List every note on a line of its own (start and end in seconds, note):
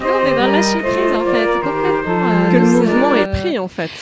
0.00 0.37 C4
0.00 0.81 G4
0.00 0.41 C5
0.00 1.21 D#5
0.37 0.79 G3
0.37 0.82 A#4
0.81 1.20 A3
0.81 1.64 F4
0.81 1.43 C5
1.20 1.61 A#3
1.20 1.62 D5
1.44 2.04 A#4
1.62 2.04 D#3
1.62 2.05 G4
1.62 2.85 C5
2.04 2.88 F3
2.04 3.26 F4
2.04 2.86 A4
2.86 3.26 D4
2.86 3.26 A#4
2.86 3.26 D5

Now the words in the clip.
Nous, on est dans le lâcher prise, en fait, complètement. Euh, que le mouvement est pris, en fait.